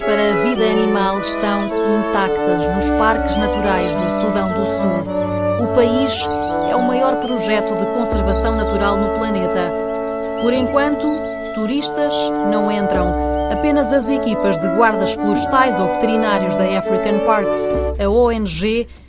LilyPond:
<<
  \new Staff \with { instrumentName = "flute" } { \time 4/4 \tempo 4 = 107 e''4 d''2 cis''4 | fis''2. e''4~ | e''4 d''4 e''4 fis''4~ | fis''4 e''2.~ |
e''1~ | e''4 fis''2.~ | fis''4 e''2 fis''4~ | fis''4 e''4. d''4. | }
  \new Staff \with { instrumentName = "violin" } { \time 4/4 cis''8 b'8 a'4 b'4 a'4~ | a'2 b'2 | a'1~ | a'1~ |
a'1~ | a'1~ | a'1 | b'2 a'2 | }
  \new Staff \with { instrumentName = "horn" } { \time 4/4 gis'4 fis'4 e'2 | d'1 | cis'4 d'4 cis'4 d'4~ | d'4 cis'2.~ |
cis'1~ | cis'4 d'2.~ | d'4 cis'8 d'8 e'8 cis'8 d'4~ | d'2 cis'4 fis'4 | }
  \new Staff \with { instrumentName = "bassoon" } { \time 4/4 cis'4 fis4 gis4 a4 | d4 d'8 cis'8 b8 a8 g4 | a8 g8 fis4 a4 d8 e8 | fis8 d8 a2.~ |
a1~ | a4 d2.~ | d4 a8 b8 cis'8 a8 d'8 cis'8 | b8 a8 g4 a4 d4 | }
>>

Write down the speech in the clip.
para a vida animal estão intactas nos parques naturais do Sudão do Sul. O país é o maior projeto de conservação natural no planeta. Por enquanto, turistas não entram. Apenas as equipas de guardas florestais ou veterinários da African Parks, a ONG,